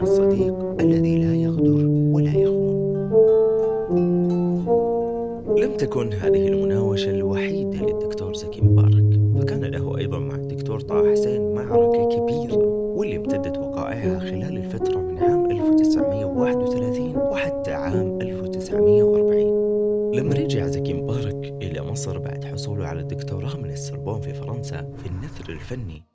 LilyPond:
\new Staff \with { instrumentName = "tuba" } { \time 4/4 \tempo 4 = 77 g8 fis8 e4 d4 g4 | a4 f4 ais4 gis4 | g2 gis4 gis,4 | cis2 gis4 ais4 |
gis4 cis'4 fis4 fis'8 f'8 | dis'8 cis'8 b4 cis'4 fis4 | gis2 cis2~ | cis1 | }